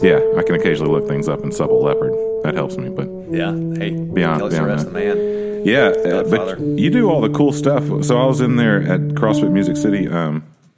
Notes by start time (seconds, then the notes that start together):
0.00 A3
0.81 G#3
1.64 A3
2.46 F#3
3.27 E3
4.11 F#3
4.92 G#3
5.74 A3
6.58 D3
9.25 D4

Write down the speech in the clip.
yeah, I can occasionally look things up in Supple Leopard. That helps me. But Yeah. Hey. Beyond- Kelly beyond Starrett's that. the man. yeah, uh, but you do all the cool stuff. So I was in there at CrossFit Music City um,